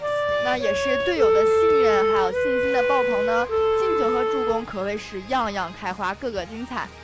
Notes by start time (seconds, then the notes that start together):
0.00 D5
0.59 C#5
1.16 A4
2.31 B4
3.48 A4